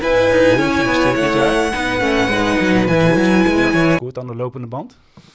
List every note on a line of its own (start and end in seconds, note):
0.00 1.71 E4
0.00 0.30 E4
0.00 0.57 B4
0.00 1.15 G#5
0.30 0.58 D#4
0.57 0.86 C#4
0.57 1.71 C#5
0.86 1.14 B3
1.15 1.72 A3
1.15 2.86 F#5
1.72 2.01 B3
1.72 2.00 D#4
1.72 3.72 B4
2.00 2.27 A3
2.00 2.29 C#4
2.27 2.56 G#3
2.27 2.87 D#4
2.60 2.87 F#3
2.87 3.15 E3
2.87 3.99 E4
2.87 3.99 G#5
3.15 3.44 F#3
3.47 3.74 G#3
3.72 3.99 E3
3.72 3.99 C#5